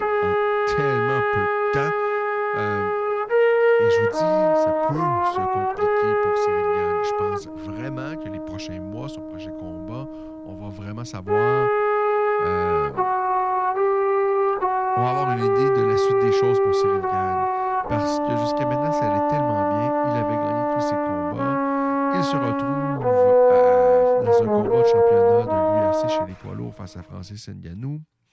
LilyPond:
\new Staff \with { instrumentName = "trombone" } { \time 4/4 \tempo 4 = 73 gis'1 | ais'4 dis'4 f'8 fis'8 gis'4~ | gis'4 dis'2.~ | dis'4.~ dis'16 gis'2 fis'16~ |
fis'8. g'4 fis'4 g'4~ g'16~ | g'8. fis'4 d'2~ d'16~ | d'2 cis'2 | b4. ais16 gis16 ais4 dis'4 | }